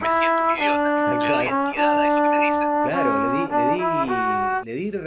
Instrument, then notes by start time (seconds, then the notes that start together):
trombone
0.01 E4
0.58 D4
1.48 C#4
1.76 D4
2.92 C#4
3.49 D4
3.78 E4
4.08 F#4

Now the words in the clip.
me siento un idiota. Tal Le doy entidad a eso que me dicen. Claro, le di, le di, le di,